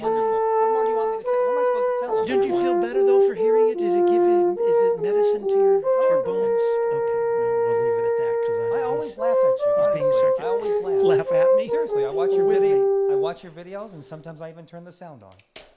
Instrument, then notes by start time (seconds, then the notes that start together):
horn
0.02 A4
1.24 B4
2.08 A4
2.30 G4
2.48 F4
2.92 G4
3.36 A4
3.74 F4
4.56 A#4
4.98 G#4
5.41 G4
5.82 C5
6.24 A#4
9.17 C5
9.59 D5
9.99 C5
10.41 A#4
10.62 G#4
10.83 G4
11.25 C5
11.68 A#4
11.88 G#4
12.09 G4